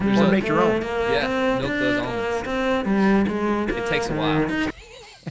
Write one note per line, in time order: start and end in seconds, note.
0.00 0.40 G3
0.42 0.82 A3
0.82 1.21 A#3
1.21 1.62 C4
1.65 2.04 D4
2.04 2.44 A#3
2.45 2.84 C4
2.84 3.25 G3
3.27 3.68 G#3
3.70 4.09 A#3
4.09 4.49 D#3
4.49 4.69 D#4